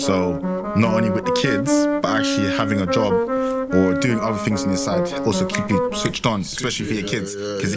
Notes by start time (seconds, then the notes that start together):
0.00 C#3
0.41 F#3
0.62 G#3
0.82 F#3
1.22 B3
1.42 C#4
1.65 D4
2.02 C#4
2.86 C4
3.08 A#3
3.26 C4
3.68 C#4
4.08 G#3
4.49 C#3
4.90 F3
5.09 C#3
5.31 F#3
5.50 G#3
5.69 B3
5.90 G#3